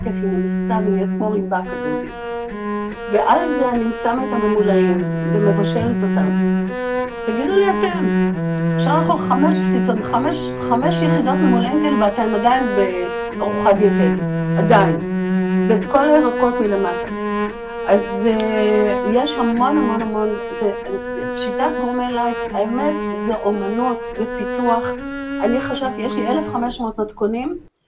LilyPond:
\new Staff \with { instrumentName = "cello" } { \time 4/4 \tempo 4 = 72 fis2 b8 ais8 gis8 ais8 | b8 ais8 gis8 fis8 e4 fis4 | b8 ais8 gis8 fis8 e4 fis4 | b,4 e8 fis8 gis8 ais8 b8 ais8 |
gis8 fis8 e4 fis4 b4 | ais8 gis8 ais4 b4 ais8 gis8 | ais4 b4. ais8 gis4 | ais4 b4 cis'4 gis4 | }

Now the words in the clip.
כיף, היא נמסה והיא נהיית כמו ריבה כזאת. ועל זה אני שמה את הממולאים ומבשלת אותם. תגידו לי אתם, אפשר לאכול חמש קציצות, חמש, חמש יחידות ממולאים כאלה ואתם עדיין בארוחה דיאטטית, עדיין, ואת כל הירקות מלמטה. אז אה, יש המון המון המון, זה, שיטת גורמה לייט, האמת זה אומנות, זה פיתוח, אני חשבתי, יש לי 1,500 מתכונים,